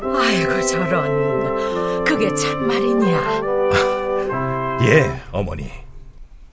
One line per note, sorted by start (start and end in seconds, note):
0.00 3.01 C4
0.00 0.42 C4
0.00 0.86 G4
0.00 1.72 E5
0.42 0.85 B3
0.87 1.28 A3
0.87 2.58 A4
1.28 1.70 G3
1.70 2.12 F3
1.70 3.01 D5
2.16 2.58 D3
2.59 4.31 G3
2.59 5.18 G4
3.01 3.22 B3
3.01 3.41 C5
3.22 3.43 A3
3.41 4.29 B3
3.41 4.27 D5
4.28 5.17 C3
4.28 5.17 E4
4.28 5.14 C5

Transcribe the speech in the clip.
아이고 저런 그게 참말이냐 예, 어머니.